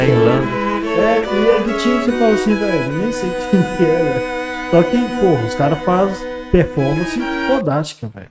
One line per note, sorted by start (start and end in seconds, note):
0.00 0.42 A3
0.00 0.42 C#4
0.00 0.82 E4
0.00 0.39 A4
0.41 0.82 G#3
0.41 1.25 E4
0.41 0.83 B4
0.82 1.23 A3
0.82 1.23 A4
0.82 1.23 C#5
1.23 1.65 B3
1.23 1.46 F#4
1.23 1.67 B4
1.23 1.64 D5
1.47 2.10 G#4
1.65 2.07 C#4
1.65 2.08 C#5
1.65 2.08 E5
2.08 2.48 D#4
2.08 2.49 F#4
2.08 7.18 B4
2.08 2.48 F#5
2.48 2.90 E4
2.48 2.90 G#5
2.90 6.77 B3
2.90 6.77 D#4
2.90 6.75 F#5
6.77 6.98 E4
6.77 7.60 E4
6.77 7.19 G#5
6.99 7.19 D#4
7.18 7.60 C#4
7.18 7.60 A#4
7.18 7.61 G5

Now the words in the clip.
Na Irlanda. É, e é de time que você fala assim, velho, nem sei que time que é, velho. Só que, porra, os caras fazem performance fodástica, velho.